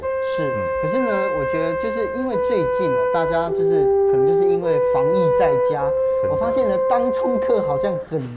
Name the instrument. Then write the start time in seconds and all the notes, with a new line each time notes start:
horn
0.01 C5
2.31 B4
3.47 G4
4.62 B4
5.78 C5